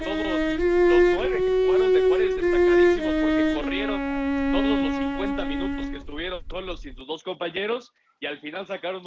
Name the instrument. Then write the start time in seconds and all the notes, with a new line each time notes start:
viola
0.00 D#4
0.58 F4
1.19 F#4
2.40 F4
2.98 D#4
3.60 C#4